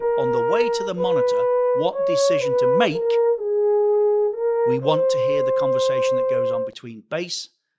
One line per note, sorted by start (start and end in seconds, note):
0.00 0.95 A#4
0.96 1.92 B4
1.92 2.40 C#5
2.40 2.88 B4
2.91 3.37 A#4
3.37 4.33 G#4
4.33 4.81 A#4
4.81 6.73 C5